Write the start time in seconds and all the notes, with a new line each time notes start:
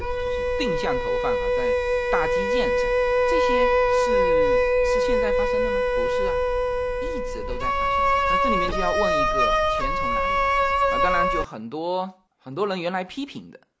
0.00 B4
7.60 C#5
8.71 D#5
9.80 C#5